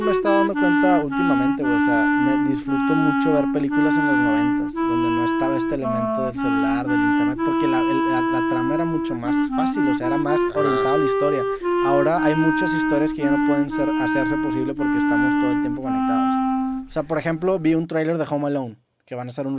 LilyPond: \new Staff \with { instrumentName = "clarinet" } { \time 4/4 \tempo 4 = 114 fis'8 e'8 d'4 cis'4 d'4~ | d'4 cis'2 d'4~ | d'4 e'2 a4 | cis'4 d'4 e'2~ |
e'4. d'8 c'8 d'8 e'8 f'8 | g'2 f'4 dis'4~ | dis'4 d'4 dis'2 | d'2 c'2 | }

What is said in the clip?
me he estado dando cuenta últimamente, güey. O sea, me disfruto mucho ver películas en los noventas, donde no estaba este elemento del celular, del internet, porque la, el- la- la trama era mucho más fácil, o sea, era más Ajá. orientada a la historia. Ahora hay muchas historias que ya no pueden ser, hacerse posible porque estamos todo el tiempo conectados. O sea, por ejemplo, vi un tráiler de Home Alone, que van a hacer un